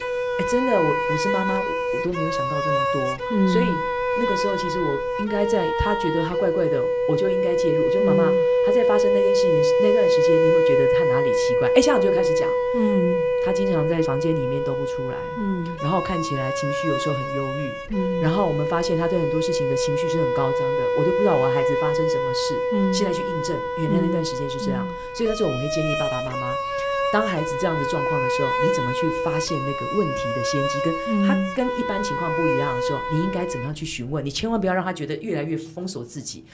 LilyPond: \new Staff \with { instrumentName = "violin" } { \time 4/4 \tempo 4 = 57 b'2 cis''4 b'4~ | b'4 ais'4 b'2~ | b'1~ | b'2. cis''4~ |
cis''4 b'2.~ | b'1 | dis''4 cis''4 b'2 | cis''2 b'2 | }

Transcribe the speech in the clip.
：“哎，真的，我我是妈妈，我我都没有想到这么多。嗯、所以那个时候，其实我应该在他觉得他怪怪的，我就应该介入。就妈妈，嗯、他在发生那件事情那段时间，你有没有觉得他哪里奇怪？哎，家长就开始讲，嗯，他经常在房间里面都不出来，嗯，然后看起来情绪有时候很忧郁，嗯，然后我们发现他对很多事情的情绪是很高涨的，我都不知道我的孩子发生什么事，嗯，现在去印证，原来那段时间是这样，嗯、所以那时候我们会建议爸爸妈妈。当孩子这样子状况的时候，你怎么去发现那个问题的先机？跟他跟一般情况不一样的时候，你应该怎么样去询问？你千万不要让他觉得越来越封锁自己。